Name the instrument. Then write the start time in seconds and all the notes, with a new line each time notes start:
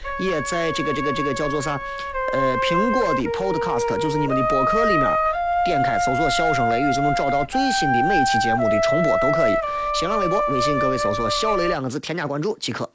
flute
0.03 C#5
2.13 C5
3.24 A#4
4.28 D#5
5.32 F5
7.52 G5
8.58 E5
9.61 D5